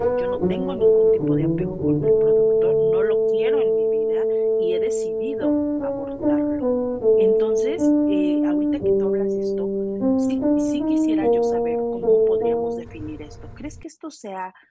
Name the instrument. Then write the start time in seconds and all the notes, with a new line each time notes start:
tuba
0.00 B3
0.41 F#3
0.79 A3
1.19 D3
1.39 E3
1.57 F#3
1.80 D3
2.01 A3
5.40 D4
5.79 C#4
6.21 D4
6.60 B3
7.01 A3
7.78 D4
8.81 G3
10.00 C4
10.41 D4
10.79 D#4
11.21 A#3
12.02 A3
12.41 A#3